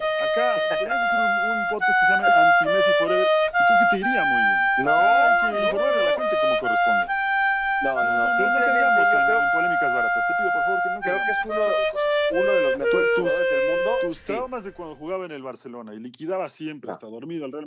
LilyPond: \new Staff \with { instrumentName = "clarinet" } { \time 4/4 \tempo 4 = 136 dis''2 f''2 | fis''4 f''4 d''4 dis''4 | f''4 g''2 f''4~ | f''8 dis''8 d''4 dis''4 f''4 |
g''2 f''2~ | f''1~ | f''4 g''4 dis''4 d''4 | c''4 ais'4 c''2 | }